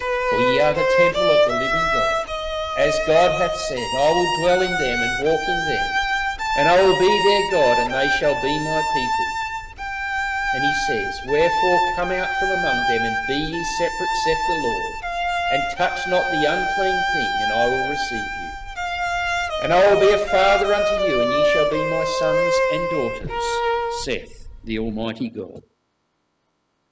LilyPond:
\new Staff \with { instrumentName = "violin" } { \time 4/4 \tempo 4 = 80 b'4 c''8 d''8 e''4 dis''4~ | dis''4 ais''4 fis''4 g''4~ | g''8 a''8 ais''4 a''8 g''8 a''4~ | a''4 g''2 a''4 |
g''2 a''2 | f''4 g''2.~ | g''4 f''4 dis''4 f''8 dis''8 | d''4 c''2 ais'4 | }